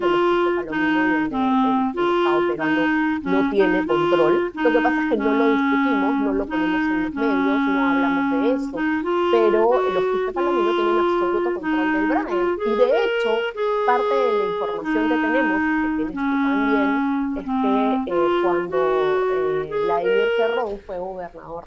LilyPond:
\new Staff \with { instrumentName = "clarinet" } { \time 4/4 \tempo 4 = 93 f'4 dis'4 c'4 f'4 | dis'4 cis'8 dis'8 f'4 dis'4 | cis'2 dis'4 cis'4~ | cis'4. dis'8 f'4 fis'4 |
f'2 dis'4 f'8 gis'8 | ais'4 gis'2 dis'4~ | dis'4 cis'2 c'4 | f'4 fis'4. gis'8 ais'4 | }